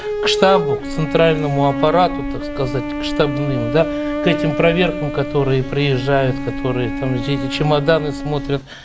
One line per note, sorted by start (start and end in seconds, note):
0.00 0.80 G#4
0.80 2.39 C#4
2.39 5.59 D4
5.60 8.60 C#4